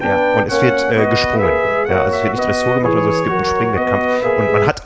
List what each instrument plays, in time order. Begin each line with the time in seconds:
0.00 tuba B3, trombone D4, horn B4, trumpet G5
0.47 tuba A#3, trombone C#4, horn C#5, trumpet F#5
0.93 tuba B3, trombone F#4, horn B4, trumpet D#5
1.38 tuba A#3, trombone G#4, trumpet E5
1.64 tuba G#3
1.85 tuba A#3, trombone F#4, horn C#5, trumpet F#5
2.12 trumpet E5
2.35 tuba B3, horn B4, trumpet D#5
2.82 tuba E3, trombone G#4, trumpet C#5
3.28 tuba F#3, trombone F#4, horn A#4
3.75 tuba B3, horn B4, trumpet D#5
4.21 tuba A#3, trombone G#4, trumpet E5
4.47 tuba G#3